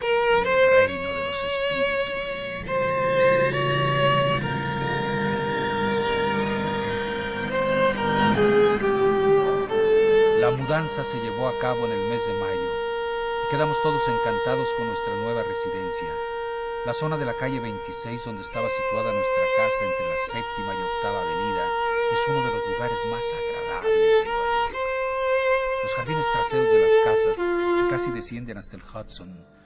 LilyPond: \new Staff \with { instrumentName = "violin" } { \time 4/4 \tempo 4 = 68 ais'8 c''8 cis''2 c''4 | cis''4 ais'2.~ | ais'8 c''8 ais'8 gis'8 g'4 a'4 | ais'1~ |
ais'1~ | ais'4 c''2 ais'4~ | ais'2. a'8 ais'8 | c''4. ais'8 a'4 f'4 | }